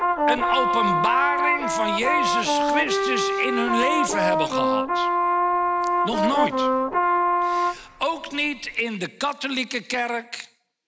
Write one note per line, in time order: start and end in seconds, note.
0.00 0.17 F4
0.17 0.37 D4
0.39 1.60 F4
1.60 2.01 E4
2.04 2.44 F4
2.44 2.85 D4
2.86 3.67 G4
3.67 4.08 F4
4.11 4.49 D#4
4.49 4.88 C4
4.88 6.11 F4
6.12 6.33 D#4
6.33 6.50 D4
6.50 6.91 C4
6.93 7.75 F4